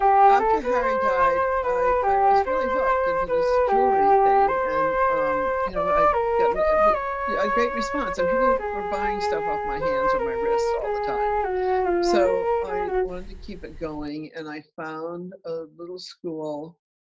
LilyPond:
\new Staff \with { instrumentName = "flute" } { \time 4/4 \tempo 4 = 147 g'4 a'8 b'8 c''2 | b'4 g'4 c''2 | b'4 g'2 c''4~ | c''2 d''4 ais'4 |
dis''4 cis''2. | c''4 gis'2. | c''4 ais'4. gis'4. | fis'4 f'4 ais'4 gis'8 fis'8 | }